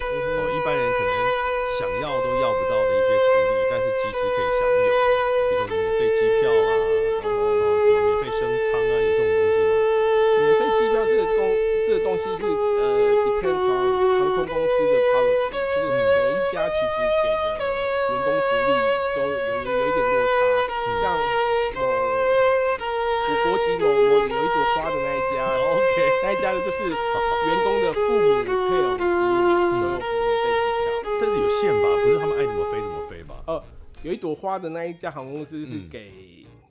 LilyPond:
\new Staff \with { instrumentName = "violin" } { \time 4/4 \tempo 4 = 58 b'2 c''2 | b'4. a'4. gis'4 | a'1 | gis'4 fis'4 b'4 cis''4 |
dis''4 cis''2 b'4 | ais'4 c''4 ais'4 gis'8 ais'8 | c''2 ais'4 gis'8 fis'8 | f'4 ais'4 gis'2 | }